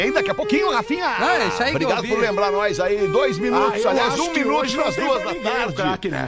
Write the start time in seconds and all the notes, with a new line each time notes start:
0.00 G4
0.41 G#4
0.84 A#4
2.09 G#4
2.97 G4
3.38 G#4
3.80 A#4
4.23 C5